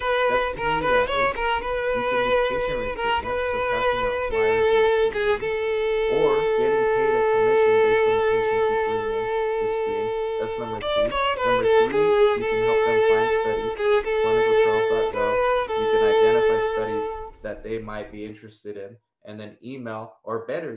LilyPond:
\new Staff \with { instrumentName = "violin" } { \time 4/4 \tempo 4 = 111 b'4 ais'8 b'8 cis''8 ais'8 b'4~ | b'4. ais'8 b'2 | a'4. gis'8 a'2~ | a'1~ |
a'1 | d''8 cis''8 b'8 a'8 gis'4 a'4~ | a'4. gis'8 a'2 | b'4 a'2. | }